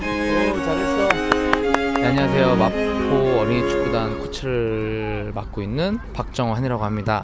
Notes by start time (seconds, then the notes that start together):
0.00 G#3 D#4 C5 G#5
0.53 A#3 C#4 C#5 F#5
1.09 C4 D#4 G#4
1.62 C#4 F5
2.15 F#3 A#4 D#5
2.70 G#3 C4 G#4
2.98 F#4
3.24 C#3 G#3 F4 C#5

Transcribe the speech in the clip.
오, 잘했어. 네, 안녕하세요. 마포 어린이 축구단 코치를 맡고 있는 박정환이라고 합니다.